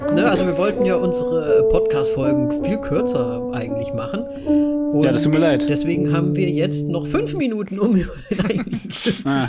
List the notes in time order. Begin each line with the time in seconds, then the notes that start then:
0.00 D4
0.36 C#4
0.76 B3
1.46 A3
2.22 D4
2.61 C#4
2.96 B3
3.67 C#4
4.45 D4
5.93 D3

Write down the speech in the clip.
gut. Ne, also wir wollten ja unsere Podcast-Folgen viel kürzer eigentlich machen. Und ja, das tut mir leid. Deswegen haben wir jetzt noch fünf Minuten, um über den eigentlichen Film zu ah.